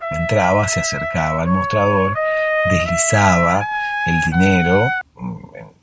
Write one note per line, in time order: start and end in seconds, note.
0.00 1.43 E5
1.44 2.14 C#5
2.14 2.85 D#5
2.85 3.56 E5
3.59 4.31 G#5
4.31 5.01 F#5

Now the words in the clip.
Entraba, se acercaba al mostrador, deslizaba el dinero mm,